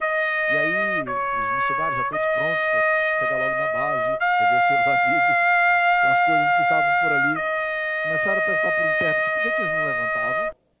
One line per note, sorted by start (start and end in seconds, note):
0.00 1.05 D#5
1.06 2.11 C#5
2.11 4.20 D#5
4.20 7.35 F5
7.35 10.51 D#5